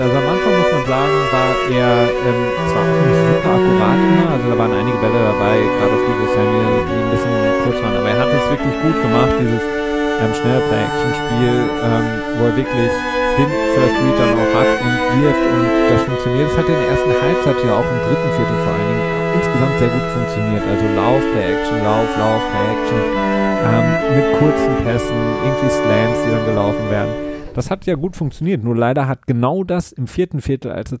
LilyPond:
<<
  \new Staff \with { instrumentName = "violin" } { \time 4/4 \tempo 4 = 70 d''4 e''4 d''8 cis''4.~ | cis''4 b'2. | cis''4 d''4 e''4 fis''4~ | fis''2~ fis''8. gis''4 a''16~ |
a''8 gis''16 fis''4 e''4 dis''4~ dis''16~ | dis''8. e''2.~ e''16~ | e''4 fis''2 e''4~ | e''4 d''2. | }
  \new Staff \with { instrumentName = "violin" } { \time 4/4 b'4 cis''4 b'2 | ais'4 fis'2.~ | fis'2 a'2~ | a'2~ a'8. b'4 c''16~ |
c''16 d''8 c''8 b'4 a'8 b'4~ b'16~ | b'1 | a'2 b'2 | a'8 g'8 fis'2. | }
  \new Staff \with { instrumentName = "viola" } { \time 4/4 fis'4 g'8 fis'4. g'4 | fis'8 e'8 d'2. | cis'4 b4 cis'4 d'4~ | d'2.~ d'8. e'16~ |
e'4~ e'16 dis'8 e'4 fis'4~ fis'16~ | fis'8. gis'2.~ gis'16 | e'4 d'2. | cis'4 d'2. | }
  \new Staff \with { instrumentName = "cello" } { \time 4/4 b4 ais4 b4 e4 | fis4 b,2 b4 | ais4 b4 a4 d'4 | d4.~ d16 d'4 b4 a16~ |
a16 gis8 a8 b8 c'4 b4~ b16~ | b8. e2.~ e16 | cis'4 d'8 cis'8 b8 a8 g8 e8 | a4 d2. | }
>>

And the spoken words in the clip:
Also am Anfang muss man sagen, war er ähm, zwar auch nicht super akkurat immer, also da waren einige Bälle dabei, gerade auf Debo Samuel, Mhm. die ein bisschen kurz waren, aber er hat es wirklich gut gemacht, dieses ähm, schnelle Play-Action-Spiel, ähm, wo er wirklich den First Read dann auch hat und wirft und das funktioniert. Das hat in der ersten Halbzeit ja auch im dritten Viertel vor allen Dingen äh, insgesamt sehr gut funktioniert. Also Lauf, Play-Action, Lauf, Lauf, Play-Action ähm, mit kurzen Pässen, irgendwie Slants, die dann gelaufen werden. Das hat ja gut funktioniert, nur leider hat genau das im vierten Viertel, als es